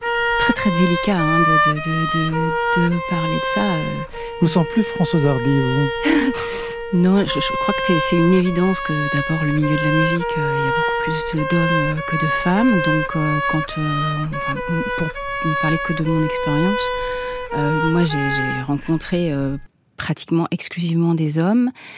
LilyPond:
\new Staff \with { instrumentName = "oboe" } { \time 4/4 \tempo 4 = 103 ais'4 c''4 d''4 dis''4 | ais'4 c''2 ais'4~ | ais'1~ | ais'8 c''2 cis''4.~ |
cis''8 c''4 ais'2 c''8~ | c''8 cis''4 c''4 cis''4 dis''8~ | dis''8 cis''8 b'4 cis''4. b'8~ | b'2 ais'4 gis'4 | }